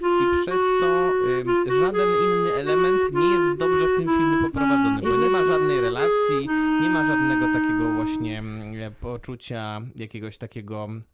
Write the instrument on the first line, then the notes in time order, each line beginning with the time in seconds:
clarinet
0.00 F4
0.47 F#4
1.44 F4
1.66 F#4
1.90 G#4
2.62 F#4
3.11 F4
3.56 F#4
4.02 E4
4.52 C#4
5.02 F#4
5.94 G#4
6.44 D#4